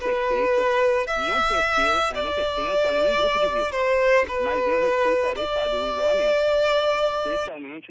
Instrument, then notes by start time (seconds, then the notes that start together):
violin
0.00 B4
1.06 E5
2.14 D5
3.72 C5
4.28 B4
5.36 D5